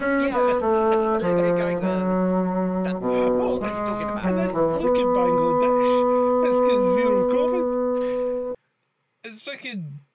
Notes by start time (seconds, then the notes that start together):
0.00 C#4
0.32 B3
0.60 A3
1.21 F3
1.81 F#3
3.00 B2
3.59 G#3
4.22 F#3
4.52 E3
4.80 B3